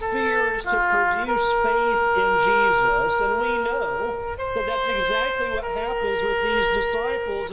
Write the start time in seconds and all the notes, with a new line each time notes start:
0.00 A4
0.64 F4
1.26 A#4
4.38 C5
5.62 A#4